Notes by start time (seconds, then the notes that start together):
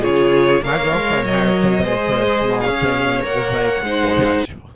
0.00 C#3 F4 G#4 C#5
0.61 A#3 A#4 C#5 F5
0.93 G#3
1.24 F#3 D#5
1.83 G#3 G#4 C5
2.60 C#4 C#5 F5
3.21 A#3 A#4 F#5
3.81 G#3 D#4 C5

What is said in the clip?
match. My girlfriend hired somebody for a small thing, and it was like, Four show.